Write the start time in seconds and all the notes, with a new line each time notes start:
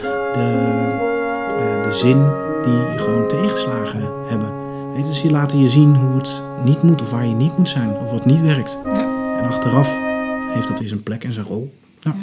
0.00 C#4 G#4 F5
0.50 C4
0.97 A#3 A#4
1.47 G#3
1.97 F#3 D#5
2.44 D#3
2.95 G#3 C4 G#4
3.94 C#3 C#4 F5
7.84 C#4
8.83 C4 D#4 D#5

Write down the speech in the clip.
de, eh, de zin die gewoon tegenslagen hebben. Weet je, dus je laten je zien hoe het niet moet of waar je niet moet zijn of wat niet werkt. Ja. En achteraf heeft dat weer zijn plek en zijn rol.